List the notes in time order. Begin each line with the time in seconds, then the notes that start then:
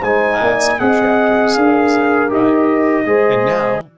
0.00 G#3 D#4 C5 G#5
0.41 A#3 D5
0.79 C4 G#4 D#5 F#5
1.53 D4 A#4 F5
2.29 D#4 G4 D#5
3.05 G#3 G#4 C5